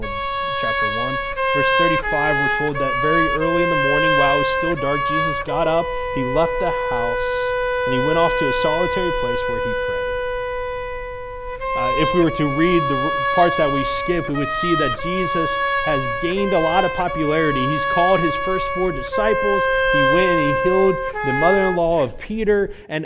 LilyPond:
\new Staff \with { instrumentName = "oboe" } { \time 4/4 \tempo 4 = 88 cis''2 c''4 gis'4 | cis''4 c''2 cis''4 | b'1~ | b'1~ |
b'4 c''4 cis''2~ | cis''4 dis''4 cis''2 | c''4 cis''2. | c''2. gis'4 | }